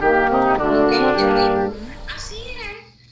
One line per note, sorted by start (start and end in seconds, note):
0.00 0.28 D#3
0.00 0.59 A#3
0.00 0.57 G4
0.00 0.29 G4
0.28 0.57 C3
0.28 0.57 D#4
0.57 1.15 D3
0.57 0.88 A3
0.57 1.73 D4
0.57 1.14 F#4
0.88 0.99 A#3
0.99 1.13 C4
1.14 1.73 G2
1.14 1.73 A#3
1.14 1.72 G4